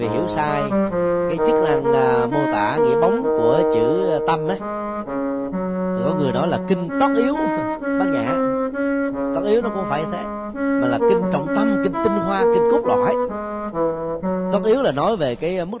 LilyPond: \new Staff \with { instrumentName = "bassoon" } { \time 4/4 \tempo 4 = 131 gis,4 gis8 g8 f4 dis4 | ais4 dis'4 ais4 dis4~ | dis2 gis4 cis4 | fis2. cis'4 |
dis'4 cis'4 c'4 cis'4 | cis4 gis2 cis'4 | ais8 fis8 cis'4 e'4 ais4 | b4 gis4 e4 fis4 | }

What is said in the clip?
vì hiểu sai cái chức năng uh, mô tả nghĩa bóng của chữ tâm á. Thì có người nói là kinh tất yếu bác nhã. Tất yếu nó cũng không phải thế mà là kinh trọng tâm kinh tinh hoa kinh cốt lõi. Tất yếu là nói về cái mức